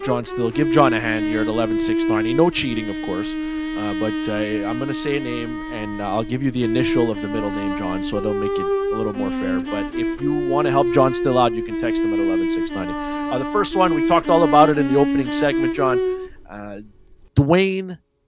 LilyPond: \new Staff \with { instrumentName = "viola" } { \time 4/4 \tempo 4 = 118 gis'8 fis'8 e'4 dis'4 e'4~ | e'4 dis'2.~ | dis'1~ | dis'4 e'4 d'2 |
g'2 c'4 d'8 e'8 | f'2. e'4~ | e'4 d'2 e'4 | d'4 cis'4 d'8 e'8 fis'4 | }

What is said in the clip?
John. Still, give John a hand here at eleven six ninety. No cheating, of course, uh, but uh, I'm going to say a name, and uh, I'll give you the initial of the middle name, John, so it'll make it a little more fair. But if you want to help John Still out, you can text him at eleven six ninety. Uh, the first one we talked all about it in the opening segment, John. Uh, Dwayne